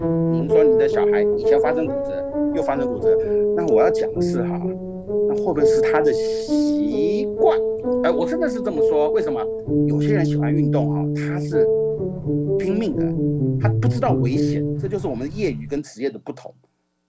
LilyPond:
\new Staff \with { instrumentName = "tuba" } { \time 4/4 \tempo 4 = 130 e4 a4 gis4 a8 b8 | cis'4 d'8 cis'8 b8 a8 gis4 | a4 f4 fis4 gis4 | a2 d'4 gis4 |
a4 b2 a4~ | a4 d2.~ | d4 a4 fis8 d8 g8 fis8 | e8 d8 c8 a,8 b,8 c8 d4 | }